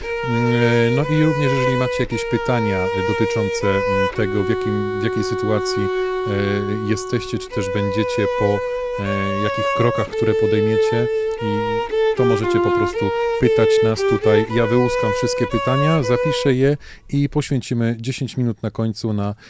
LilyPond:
\new Staff \with { instrumentName = "violin" } { \time 4/4 \tempo 4 = 116 ais'2 b'2 | ais'2. b'4 | fis'1~ | fis'2~ fis'8 b'4.~ |
b'4. cis''2 a'8~ | a'2 ais'4 a'8 g'8 | f'4 ais'4 a'4 g'8 a'8 | b'2 cis''4 b'4 | }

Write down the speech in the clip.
Mm, e, No i również, jeżeli macie jakieś pytania e, dotyczące mm, tego, w, jakim, w jakiej sytuacji e, jesteście, czy też będziecie po e, jakich krokach, które podejmiecie i to możecie po prostu pytać nas tutaj. Ja wyłuskam wszystkie pytania, zapiszę je i poświęcimy 10 minut na końcu na